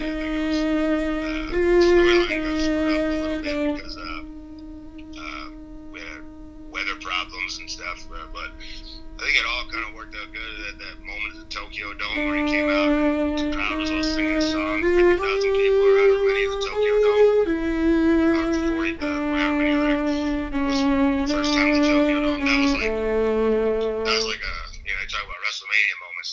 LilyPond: \new Staff \with { instrumentName = "viola" } { \time 4/4 \tempo 4 = 79 dis'2 f'4 dis'4~ | dis'8 d'8 dis'2.~ | dis'1~ | dis'1 |
d'2 dis'4. f'8 | g'2 gis'4 e'4~ | e'4 d'2 cis'4 | d'4. cis'8 a2 | }